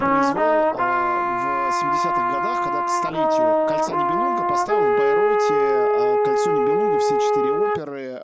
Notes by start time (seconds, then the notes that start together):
0.00 C#4
0.35 D#4
0.78 F4
3.12 D#4
3.91 F4
4.68 G#4